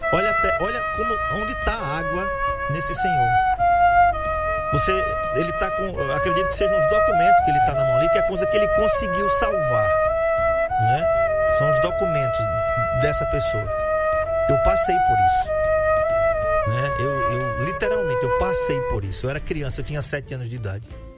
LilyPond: \new Staff \with { instrumentName = "flute" } { \time 4/4 \tempo 4 = 101 e''4 dis''2 cis''4~ | cis''4 fis''4 f''4 dis''4~ | dis''2 cis''4 dis''4 | f''8 fis''8 e''4 dis''4 cis''4 |
dis''4 e''4 fis''8 e''8 dis''4 | e''2. dis''4 | e''4 fis''4 dis''4 e''8 dis''8 | cis''2 b'2 | }